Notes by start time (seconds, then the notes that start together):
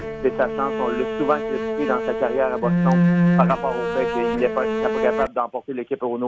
0.00 A3
2.62 F3
3.53 A#3
4.38 A3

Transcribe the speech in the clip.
c'est sa chance. On l'a souvent critiqué dans sa carrière à Boston par rapport au fait qu'il n'est pas, pas capable d'emporter l'équipe